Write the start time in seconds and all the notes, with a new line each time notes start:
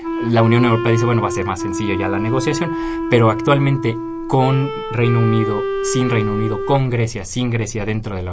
0.00 E4
0.33 F4
1.54 E4
4.37 A4
5.00 G4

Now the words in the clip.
la Unión Europea dice, bueno, va a ser más sencillo ya la negociación, pero actualmente con Reino Unido, sin Reino Unido, con Grecia, sin Grecia dentro de la